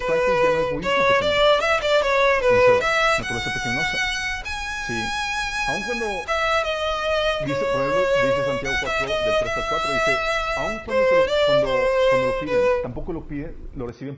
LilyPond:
\new Staff \with { instrumentName = "violin" } { \time 4/4 \tempo 4 = 149 b'2 cis''4 d''4 | e''8 d''8 cis''4 b'4 e''4 | fis''2. gis''4~ | gis''2.~ gis''8 e''8~ |
e''8 dis''2 cis''4.~ | cis''4. fis''8 e''8 dis''4 e''8~ | e''2. c''4 | d''4 c''2 b'4 | }